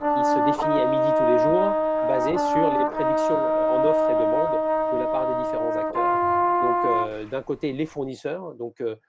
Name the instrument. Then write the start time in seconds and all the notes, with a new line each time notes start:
trombone
0.00 D4
0.60 D#4
2.33 D4
2.92 D#4
5.94 F4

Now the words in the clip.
il se définit à midi tous les jours, basé sur les prédictions en offre et demande de la part des différents acteurs. Donc euh, d'un côté, les fournisseurs, donc